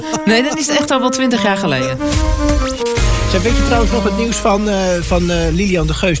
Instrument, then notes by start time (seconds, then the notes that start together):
bassoon
0.00 D#4
0.66 D4
0.90 C4
1.32 G3
1.75 C4
1.98 D4
2.15 D#4
2.37 D4
2.58 C4
2.77 A#3
3.00 G#3
3.44 C#4
3.88 G3
4.28 G#3